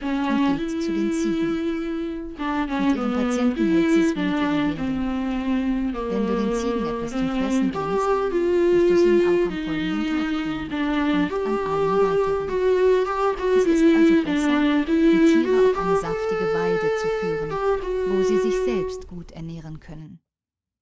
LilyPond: \new Staff \with { instrumentName = "viola" } { \time 4/4 \tempo 4 = 101 cis'4 e'2. | d'8 cis'8 b4 e'4 d'4 | c'2 ais2 | c'4 g'4 f'2 |
dis'2 d'4 g'4~ | g'4 fis'4 g'8 fis'8 e'4 | d'4 e'4 fis'8 g'8 a'4~ | a'4. g'8 fis'2 | }